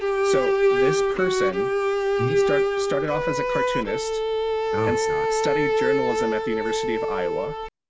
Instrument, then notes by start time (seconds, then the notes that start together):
violin
0.00 G4
1.17 F#4
1.52 G4
3.08 B4
3.85 A4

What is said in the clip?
so this person mm-hmm. start, started off as a cartoonist oh, and God. studied journalism at the University of Iowa.